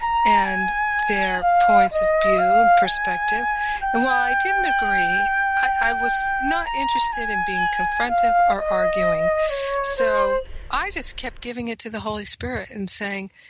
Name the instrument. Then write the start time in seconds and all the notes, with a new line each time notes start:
flute
0.00 A#5
0.44 G#5
1.40 F5
1.91 D#5
2.38 F5
2.83 G#5
3.80 G5
6.65 A#5
7.12 G#5
8.07 F5
8.57 D#5
9.48 C#5
9.97 C5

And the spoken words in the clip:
and their points of view and perspective. And while I didn't agree, I, I was not interested in being confrontive or arguing. So I just kept giving it to the Holy Spirit and saying,